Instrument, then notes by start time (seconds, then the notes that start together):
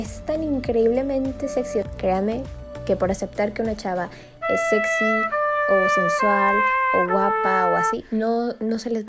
trumpet
0.00 D5
4.41 E5
5.31 D5
6.19 C5
7.09 A4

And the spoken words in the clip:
es tan increíblemente sexy. Créame que por aceptar que una chava es sexy o sensual o guapa o así, no, no se les